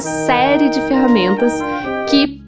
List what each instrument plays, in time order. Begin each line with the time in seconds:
0.00 tuba D#3, trombone D#4, horn A#4, trumpet G5
0.47 tuba D#4
0.92 tuba D4, trombone F4, trumpet A#5
1.37 tuba D#4, trombone D#4, trumpet G5
1.59 tuba D4, trombone F4
1.83 tuba C4, trombone G4, horn D#5
2.06 tuba A#3